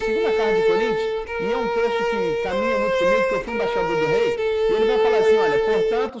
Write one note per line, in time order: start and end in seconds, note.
0.00 1.25 A4
1.27 2.49 A#4
2.49 3.43 C5
3.47 4.37 A#4
4.37 6.09 A4